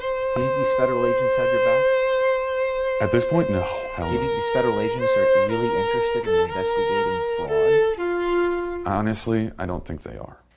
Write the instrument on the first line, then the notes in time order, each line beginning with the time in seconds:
violin
0.00 C5
4.00 A#4
4.99 C5
5.49 A#4
6.25 A4
6.49 A#4
7.47 A4
7.97 F4